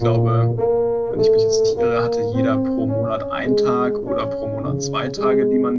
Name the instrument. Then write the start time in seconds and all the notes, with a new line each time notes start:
tuba
0.00 A#2
0.57 A#3
1.17 A3
1.76 A#3
2.33 C4
2.88 C#4
3.44 G#3
4.05 C#4
4.64 C#3
5.17 G#3